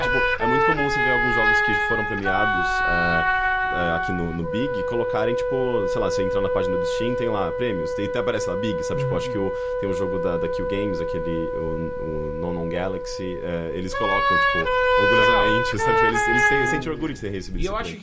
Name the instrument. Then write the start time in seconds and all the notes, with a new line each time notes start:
oboe
0.00 B4
0.39 A4
0.75 G#4
2.24 F#4
4.41 B4
13.92 C#5
14.64 B4
15.77 A4
16.13 G#4